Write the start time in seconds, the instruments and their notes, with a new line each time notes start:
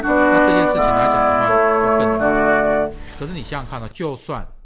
0.00 clarinet D4, oboe F#4
0.06 bassoon B3, flute D5
0.72 bassoon G#3, clarinet B3, oboe E4
1.46 bassoon A3, clarinet A3, flute C#5
2.18 bassoon D3, oboe F#4, flute D5